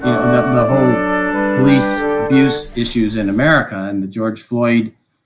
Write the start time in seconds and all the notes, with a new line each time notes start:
0.00 D3 A3 F#4 D5
0.66 F#3 D4 A4
1.32 G3 B4
1.66 G4
1.96 D3 A4
2.29 F#4